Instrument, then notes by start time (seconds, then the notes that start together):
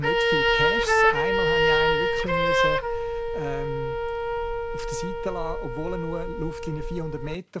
oboe
0.02 A#4
0.86 A4
1.13 A#4
2.27 C5
2.81 A#4